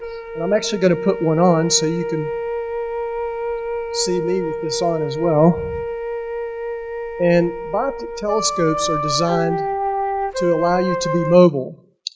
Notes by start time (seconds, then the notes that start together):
0.00 A#4
8.26 D5
9.28 G4
10.33 C5